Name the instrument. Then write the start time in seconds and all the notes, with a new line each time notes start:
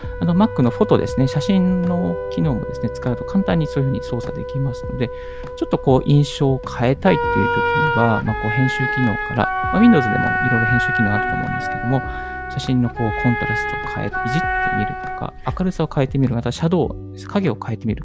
oboe
0.00 B4
7.04 A#4
8.25 G#4
9.40 F#4
12.95 G#4
14.11 F#4